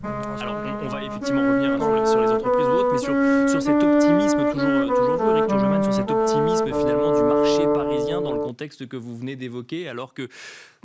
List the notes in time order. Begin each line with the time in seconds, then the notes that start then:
0.02 G#3
1.20 C#4
1.79 A3
2.42 B3
3.01 C#4
3.64 D4
4.55 C#4
4.87 B3
5.17 A3
5.47 G3
6.06 A3
6.69 D3